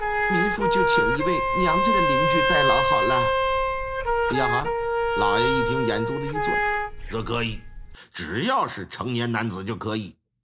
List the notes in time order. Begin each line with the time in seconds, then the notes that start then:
0.00 G#4
0.60 A#4
1.19 C5
4.05 A#4
4.33 G#4
4.64 A#4
6.33 G#4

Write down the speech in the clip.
民妇就请一位娘家的邻居代劳好了。哎呀哈！老爷一听，眼珠子一转，说可以，只要是成年男子就可以。